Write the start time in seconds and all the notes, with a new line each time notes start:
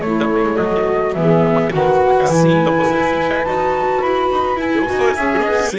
0.00 A3 E4 C#5
0.42 G#3
0.56 F#3 D#5
0.62 F#4
1.13 E3 B3 G#4 E5
1.70 D#3 F#4 B4 F#5
2.26 E3 E4 G#5
2.89 E4
3.44 D#4 F#4 A5
4.01 E4 B5
4.31 D#4
4.56 E4 G#5
4.85 D#4 F#4
5.14 C#4 G#4 E5
5.41 B3 D#5